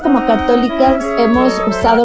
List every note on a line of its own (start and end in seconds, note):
0.00 0.66 C4
0.00 0.66 D#4
0.00 0.98 D#5
0.00 0.67 F#5
0.66 1.32 C#4
0.66 0.99 E4
0.66 1.34 E5
0.98 1.33 G#4
0.98 1.65 C#5
1.33 1.99 F#3
1.33 1.99 A4
1.33 1.68 D#5
1.68 1.83 C5
1.68 1.85 E5
1.83 1.99 A#4
1.83 1.99 F#5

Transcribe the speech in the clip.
como católicas hemos usado